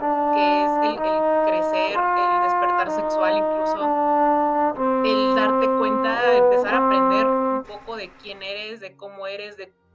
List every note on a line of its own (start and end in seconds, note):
0.00 0.95 D4
0.96 1.91 D#4
1.94 2.85 F4
2.85 3.79 D#4
3.79 4.74 D4
4.75 6.18 C4
6.18 6.65 B3
6.69 7.65 C4